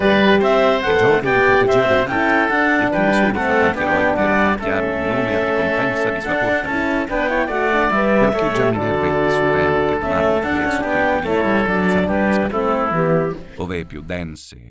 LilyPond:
<<
  \new Staff \with { instrumentName = "clarinet" } { \time 4/4 \tempo 4 = 144 d''4 e''4 fis''4 g''4 | e''4 g''4 fis''4 g''4 | fis''4 g''4 fis''4 e''4~ | e''2. fis''4 |
a''4 g''4 fis''4 e''4~ | e''4 d''2. | e''4 fis''4 g''4 cis''4 | d''4 b'4 a'4 g'4 | }
  \new Staff \with { instrumentName = "oboe" } { \time 4/4 b'4 c''2 d''4 | c''4 a'2 b'4 | a'4 g'4 d''4 a'4~ | a'1~ |
a'4 b'8 cis''8 d''2 | cis''4 a'2.~ | a'2 g'4 a'4~ | a'4 g'4 e'2 | }
  \new Staff \with { instrumentName = "horn" } { \time 4/4 g'2 a'4 g'4~ | g'8 fis'8 e'4 d'2 | c'4 d'2 cis'4~ | cis'2. d'4 |
e'4 d'8 e'8 fis'8 d'8 b'4 | a'8 g'8 fis'2. | cis'4 d'2 e'4 | d'2 c'4 b4 | }
  \new Staff \with { instrumentName = "cello" } { \time 4/4 g4 c'4 b8 a8 b4 | c'4 cis'4 d'4 g4 | a4 b4 g4 a4~ | a2. d'4 |
cis'4 b4 a4 g4 | a4 d2. | a4 d'8 cis'8 b4 a8 g8 | fis4 g4 a4 e4 | }
>>